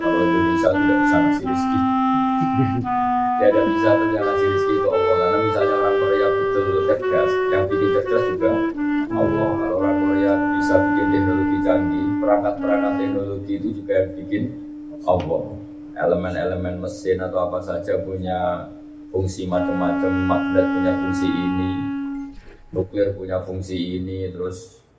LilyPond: \new Staff \with { instrumentName = "clarinet" } { \time 4/4 \tempo 4 = 86 e'4 d'4 c'2 | b4 e'4 g'4 a'4 | g'2 fis'4 g'8 fis'8 | e'8 d'8 e'4 d'2~ |
d'2 cis'4 d'4~ | d'1~ | d'1 | cis'1 | }